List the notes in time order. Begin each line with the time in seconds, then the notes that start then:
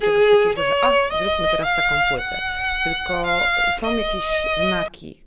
0.00 G#4
0.56 C#5
1.10 D#5
1.63 F5
2.17 F#5
3.23 F5
3.83 D#5